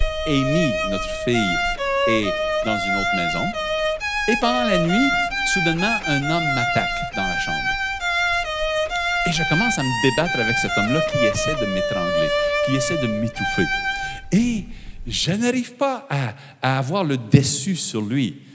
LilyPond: \new Staff \with { instrumentName = "violin" } { \time 4/4 \tempo 4 = 135 dis''2. f''4 | cis''4 dis''4 f''2 | dis''4 gis''4 dis''4 f''4 | g''4 gis''8 g''8 f''2 |
g''2 f''4 dis''4 | f''4 g''4 ais''4 g''4 | f''8 dis''8 d''8 dis''8 d''2~ | d''2 g''2 | }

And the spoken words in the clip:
Amy, notre fille, est dans une autre maison. Et pendant la nuit, soudainement, un homme m'attaque dans la chambre. Et je commence à me débattre avec cet homme-là qui essaie de m'étrangler, qui essaie de m'étouffer. Et je n'arrive pas à, avoir le déçu sur lui.